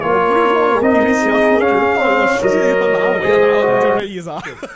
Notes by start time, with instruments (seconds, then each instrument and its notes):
0.00 tuba A#3, trombone F4, horn A#4, trumpet C#5
0.81 tuba C4, trombone D#4, trumpet D#5
1.20 horn G#4
1.59 tuba C#4, trombone C#4, trumpet F5
1.98 trombone C4, horn C#5
2.41 tuba F#3, trombone A#4, trumpet D#5
3.20 tuba G#3, trombone G#4, horn C5
3.61 trombone F#4